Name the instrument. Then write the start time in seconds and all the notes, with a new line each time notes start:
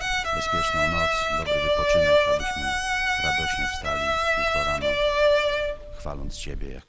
violin
0.00 F#5
0.24 E5
1.46 D5
2.39 F#5
3.84 E5
4.81 D5